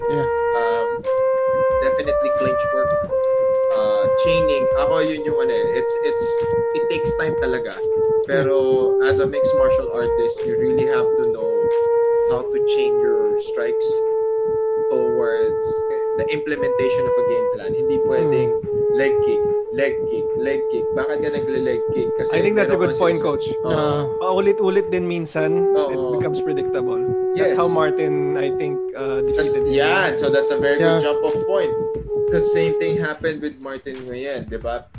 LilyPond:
\new Staff \with { instrumentName = "horn" } { \time 4/4 \tempo 4 = 58 ais'4 c''4 d''4 c''4~ | c''4 ais'2~ ais'8 a'8 | g'4 c''8 ais'8 a'4 ais'4 | gis'4 a'2. |
b'4 a'4 gis'4 a'4~ | a'1~ | a'8 g'8 fis'2. | gis'4 a'2 gis'4 | }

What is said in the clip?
Yeah. Um, definitely clinch work. Uh, chaining, ako yun yung ano eh, it's, it's, it takes time talaga. Pero as a mixed martial artist, you really have to know how to chain your strikes towards the implementation of a game plan. Hindi pwedeng leg kick, leg kick, leg kick. Bakit ka nagle-leg kick? Kasi I think that's a good point, sinas- coach. Uh, Paulit-ulit din minsan, Oo. it becomes predictable. Yes. That's how Martin, I think, uh, defeated him. yan, so that's a very good Yeah. jump off point. The same thing happened with Martin Nguyen, di ba?